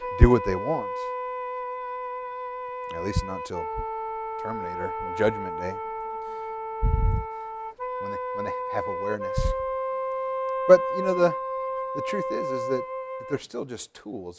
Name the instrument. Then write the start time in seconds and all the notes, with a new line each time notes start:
saxophone
0.00 B4
3.50 A4
7.78 B4
9.17 C5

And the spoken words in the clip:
do what they want. At least not till Terminator, Judgment Day, when they, when they have awareness. But, you know, the, the truth is, is that that they're still just tools.